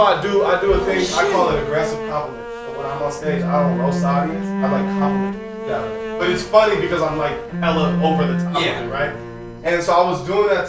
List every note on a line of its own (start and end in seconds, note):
0.00 1.07 A#3
1.09 2.14 A3
2.14 3.21 A#3
3.24 4.28 F3
4.28 5.33 G3
5.33 6.40 A3
6.41 7.48 A#3
7.51 8.55 F3
8.55 9.62 A#2